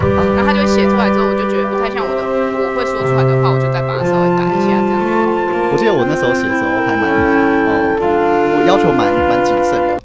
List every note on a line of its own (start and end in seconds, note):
0.00 2.00 G3
0.00 4.00 G4
0.00 1.98 B4
0.00 1.98 D5
1.98 3.00 C4
1.98 6.73 C5
1.98 3.98 E5
3.00 4.00 C3
3.99 4.49 F3
3.99 6.47 F4
3.99 5.98 A5
4.49 4.99 G3
4.99 5.49 A3
5.51 6.01 A#3
5.98 7.00 C4
5.98 7.98 G5
6.47 7.97 E4
6.75 6.98 A#4
6.98 7.98 C#4
6.98 8.98 A4
7.98 9.98 D4
7.98 9.98 F4
7.98 9.99 F5
8.98 9.98 B4